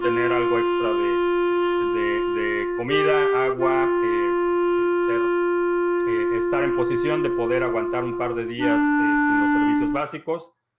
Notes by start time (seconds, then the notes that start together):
0.00 F4
2.87 G4
3.56 F4
8.56 D4